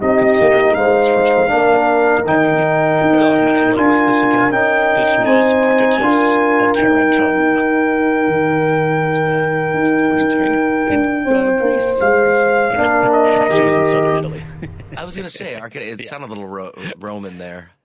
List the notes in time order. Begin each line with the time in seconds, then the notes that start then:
0.00 C4 D#4 G4 D#5
0.40 A#3
0.74 G#3 C5 F5
1.47 A#3 D4 A#4
2.24 D#3 D#4 G5
3.01 D#4
3.75 D4 F4 G#5
4.50 C#4 D#4 G5
5.25 C4 C5 G#5
6.00 D4 F4 A#4
6.74 D#4 G5
8.27 D#3
9.73 D#4
10.89 D4
11.24 C4 C5
11.60 A#3
12.00 G#3 F5
12.75 A#3 D4 A#4
13.12 D#5
13.49 D#3 G4